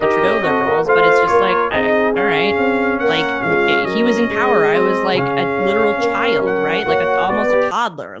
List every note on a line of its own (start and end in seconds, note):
0.00 0.20 D#4
0.00 0.42 G4
0.00 0.41 A#4
0.00 0.84 D#5
0.22 0.43 C#4
0.42 0.65 C4
0.42 0.85 F#4
0.42 0.66 A4
0.66 0.85 A#3
0.66 0.85 A#4
0.85 1.28 A3
0.85 1.72 F4
0.85 1.28 C5
0.85 1.27 F5
1.27 1.72 A#3
1.27 1.72 A#4
1.27 1.70 C#5
1.70 2.15 C4
1.70 2.13 D#4
1.70 3.00 G#4
1.70 2.12 D#5
2.13 4.70 C#4
2.13 2.57 C#4
2.13 2.99 F5
2.57 3.00 C4
2.99 3.43 A#3
2.99 3.43 A#4
2.99 3.42 F#5
3.42 3.84 G#3
3.42 3.84 F4
3.42 3.84 F5
3.84 4.27 F#3
3.84 4.27 A#4
3.84 5.13 D#5
4.27 5.13 G#3
4.27 5.99 G#4
4.72 5.15 C4
5.13 5.56 C#3
5.13 6.85 C#4
5.13 6.44 F5
5.57 5.98 C#4
5.98 6.39 A#3
5.98 6.86 A#4
6.39 6.82 F#3
6.39 7.28 F#5
6.84 7.27 A#3
6.84 7.49 F#4
6.84 7.28 C#5
7.28 7.71 B3
7.28 7.71 B4
7.28 7.71 D5
7.51 7.71 G4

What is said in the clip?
the Trudeau liberals, but it's just like, I, all right, like he was in power. I was like a literal child right? Like a, almost a toddler.